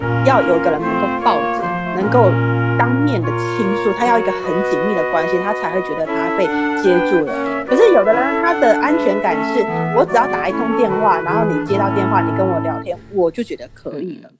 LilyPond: <<
  \new Staff \with { instrumentName = "trumpet" } { \time 4/4 \tempo 4 = 149 ais'2 c''4 cis''4 | c''4 ais'2. | cis''2. dis''4~ | dis''2. e''4 |
fis''4 g''4 fis''8 e''8 d''4 | e''4 fis''4 e''2~ | e''4 d''4 cis''4 b'4~ | b'4 a'2. | }
  \new Staff \with { instrumentName = "saxophone" } { \time 4/4 f'1~ | f'1 | ais'2. b'4~ | b'2. a'4~ |
a'4 b'4 cis''4 b'4~ | b'8 a'4. b'4 a'4~ | a'8 gis'8 fis'4 e'8 a'4. | gis'4 e'2. | }
  \new Staff \with { instrumentName = "clarinet" } { \time 4/4 cis'2 c'4 ais4~ | ais8 a8 cis'2. | f'2 fis'2~ | fis'2. e'4 |
d'2 cis'4 fis'4 | e'4 d'2 cis'4 | b4 a8 b8 cis'4 fis'4 | e'8 d'8 cis'2. | }
  \new Staff \with { instrumentName = "double bass" } { \time 4/4 ais,4 ais4 a4 ais4 | f4 ais,2.~ | ais,4 ais4 fis4 b4~ | b2. cis'4 |
d'4 b4 ais4 b4 | cis'4 d'4 gis4 a4 | e4 fis8 gis8 a4 dis4 | e4 a,2. | }
>>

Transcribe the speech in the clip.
要有一个人能够抱着，能够当面的倾诉，他要一个很紧密的关系，他才会觉得他被接住了。对。可是有的人他的安全感是，我只要打一通电话，然后你接到电话，你跟我聊天，我就觉得可以了。